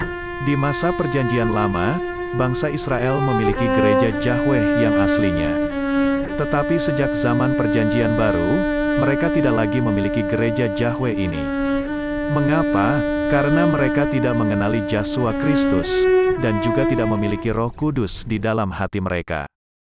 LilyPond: \new Staff \with { instrumentName = "cello" } { \time 4/4 \tempo 4 = 110 f'1~ | f'4. g'4 c'4 d'8~ | d'2~ d'8 cis'4 d'8~ | d'1~ |
d'1~ | d'8. cis'4 d'2~ d'16~ | d'1 | cis'4 fis'4 e'2 | }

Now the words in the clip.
Di masa Perjanjian Lama, bangsa Israel memiliki gereja Yahweh yang aslinya. Tetapi sejak zaman Perjanjian Baru, mereka tidak lagi memiliki gereja Yahweh ini. Mengapa? Karena mereka tidak mengenali Yesus Kristus, dan juga tidak memiliki roh kudus di dalam hati mereka.